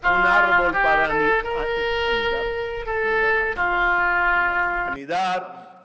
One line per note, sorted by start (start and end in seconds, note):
0.03 0.72 F4
0.72 1.08 G4
1.08 1.43 A4
1.43 2.86 A#4
2.86 3.56 A4
3.56 4.96 F4